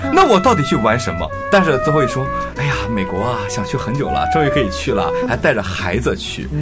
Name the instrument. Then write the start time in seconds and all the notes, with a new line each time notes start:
flute
0.00 E5
1.27 C#5
1.69 D#5
2.08 C#5
2.54 B4
4.02 F#5
4.44 D5
4.62 C#5
4.86 B4